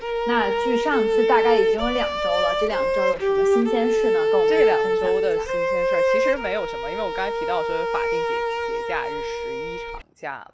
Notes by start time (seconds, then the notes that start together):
0.00 A#4
0.90 A4
1.78 D5
2.70 C5
3.20 G4
3.65 A4
5.45 C5
6.35 A#4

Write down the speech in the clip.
那距上次大概已经有两周了，这两周有什么新鲜事呢？跟我们这两周的新鲜事儿其实没有什么，因为我刚才提到说有法定节节假日十一长假嘛。